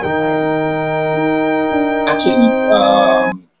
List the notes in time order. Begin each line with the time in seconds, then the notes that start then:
0.00 D#3 D#4 A#4 G5
1.13 D#4
1.71 D4
2.22 C4 C5
2.81 G#5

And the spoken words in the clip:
nag-quarantine? Actually, um,